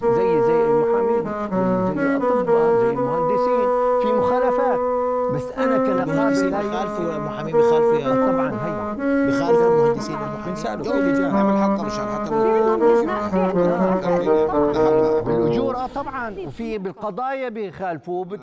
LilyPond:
\new Staff \with { instrumentName = "bassoon" } { \time 4/4 \tempo 4 = 122 ais2~ ais8 gis8 fis4 | cis'8 b8 ais4 b2~ | b2.~ b16 c'8.~ | c'16 cis'4 gis2 ais8.~ |
ais16 c'4 gis4 cis'4 ais8.~ | ais16 gis4.~ gis16 cis'4 g4 | gis4 a4 ais8 gis8 fis8 f8 | fis8 f8 dis8 d8 dis4 ais,4 | }